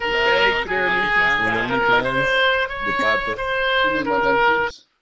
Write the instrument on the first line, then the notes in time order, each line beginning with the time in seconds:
oboe
0.00 A#4
0.67 G#4
1.69 A#4
2.04 C5
2.68 C#5
3.37 C5
4.05 A#4